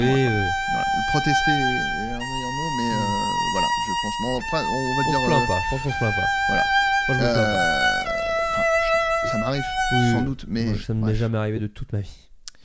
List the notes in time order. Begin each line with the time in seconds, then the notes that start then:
0.00 G5
2.20 A#5
4.40 A5
5.88 G5
7.33 F#5
8.05 E5
9.54 F#5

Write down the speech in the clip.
Oui, moi. oui, oui. Voilà, le protester est un meilleur mot, mais euh, voilà, je pense. Bon, après, on va On dire. se plaint euh, pas, je pense qu'on se plaint pas. Voilà. Moi, je me plains pas. Euh, Enfin, je- ça m'arrive, Oui, sans oui. doute, mais Moi, ça ne m'est jamais arrivé de toute ma vie.